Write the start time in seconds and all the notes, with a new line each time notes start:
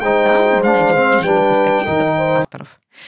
0.00 G#3 D#4 C5 G5
0.63 D4 F5
0.96 C4
1.22 G3 D4 B4 G5
1.85 D#3 D#4 A#4
2.17 C5